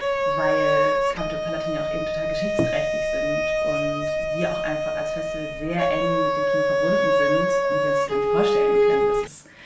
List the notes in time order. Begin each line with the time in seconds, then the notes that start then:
0.00 C#5
1.16 D#5
5.78 C#5
8.08 G#4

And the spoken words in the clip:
weil Capitol Palatin ja auch eben total geschichtsträchtig sind und wir auch einfach als Festival sehr eng mit dem Kino verbunden sind und wir uns das gar nicht vorstellen können, dass es